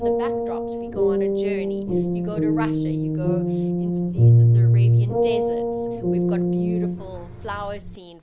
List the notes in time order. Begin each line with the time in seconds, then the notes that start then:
0.00 A#3
0.95 G3
1.89 F3
2.32 D#3
3.23 F3
4.17 A#2
5.09 A#3
6.02 F3